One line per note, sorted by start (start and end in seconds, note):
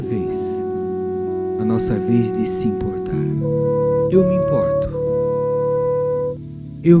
0.00 3.38 F#4
3.41 4.12 B4
4.12 4.87 C#5
4.90 6.37 B4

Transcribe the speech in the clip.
vez, a nossa vez de se importar. Eu me importo. Eu